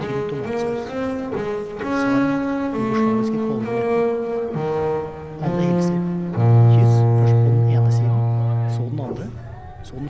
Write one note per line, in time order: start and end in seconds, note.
0.00 0.45 G#3
0.45 0.87 A#3
0.87 1.33 C4
1.35 1.80 G#3
1.83 2.73 C#4
2.73 3.64 A3
3.64 4.55 A#3
4.55 5.44 D#3
5.44 6.35 F3
6.35 9.08 A#2